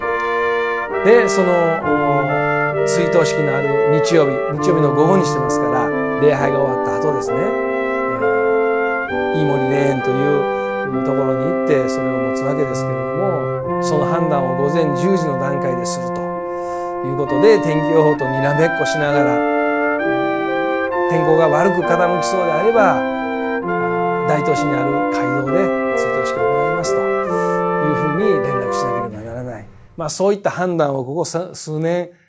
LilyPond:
<<
  \new Staff \with { instrumentName = "trumpet" } { \time 4/4 \tempo 4 = 66 d''4 e''4 f''4 e''4~ | e''4 d''2. | e''4 f''4 g''2 | e''2. a''4~ |
a''2. ais''4 | a''8 g''8 f''4 g''4 a''4 | g''2 f''2 | e''4 f''8 e''8 d''2 | }
  \new Staff \with { instrumentName = "horn" } { \time 4/4 ais'2 a'8 d''4. | cis''4 a'2 g'4~ | g'4 a'4 g'4 b'4 | c''1~ |
c''2. d''4 | e''4 d''4. c''4. | d''4 c''8 ais'8 a'4 b'4 | c''2. b'4 | }
  \new Staff \with { instrumentName = "trombone" } { \time 4/4 f'4 g'4 f'8 a'8 ais'4 | a'8 g'8 f'4. e'8 d'4 | c'2 d'4 g'4~ | g'2. f'4~ |
f'1 | e'4 a'4 g'4 f'8 e'8 | f'4 e'4 f'2 | g'4 f'8 g'8 a'4 g'8 f'8 | }
  \new Staff \with { instrumentName = "tuba" } { \time 4/4 ais4 g4 d4 g4 | a4 d4 d'8 c'8 b4 | ais4 a4 b4 g4 | c'2 c4 f4~ |
f2 f'4 d'4 | cis'4 d'4 e'4 f'4 | ais4 c'4 f4 d'4 | c'8 ais8 a8 g8 f4 g4 | }
>>